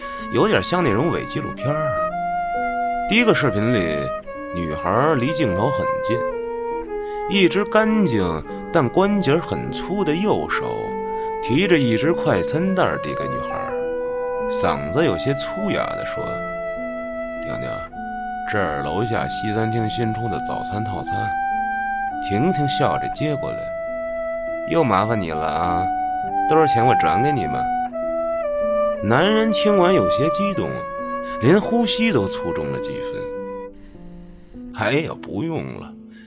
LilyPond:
\new Staff \with { instrumentName = "flute" } { \time 4/4 \tempo 4 = 57 cis''4. dis''8 f''4 dis''4 | cis''4 c''4 ais'8 gis'8 ais'4 | gis'2 a'4 b'4 | cis''4 b'4 e''2~ |
e''4 fis''2. | g''4 fis''4 e''2 | fis''4 g''4 fis''8 e''8 d''8 cis''8 | d''4 cis''4 b'2 | }